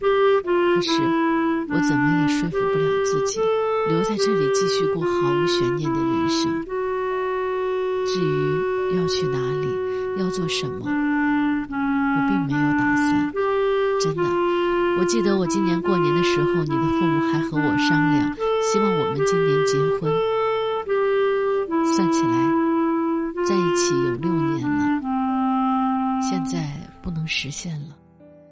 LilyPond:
\new Staff \with { instrumentName = "clarinet" } { \time 4/4 \tempo 4 = 72 g'8 f'8 e'4 d'4 g'4 | a'4 g'4 f'4 e'4 | fis'1~ | fis'4 d'4 cis'4 d'4 |
g'4 f'4. e'8 f'4 | e'4 d'4 a'4 g'4 | a'4 g'4 e'2 | f'4 e'8 d'8 c'2 | }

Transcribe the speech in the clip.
可是，我怎么也说服不了自己留在这里继续过毫无悬念的人生。至于要去哪里，要做什么，我并没有打算。真的，我记得我今年过年的时候，你的父母还和我商量，希望我们今年结婚。算起来，在一起有六年了，现在不能实现了，